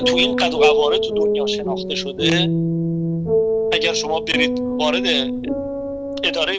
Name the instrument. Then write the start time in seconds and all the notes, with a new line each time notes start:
tuba
0.00 B3
0.55 A3
1.09 G#3
1.63 F#3
2.18 E3
3.25 A3
4.32 B3
5.46 C#4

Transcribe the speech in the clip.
تو این قد و قواره تو دنیا شناخته شده اگر شما برید وارد اداره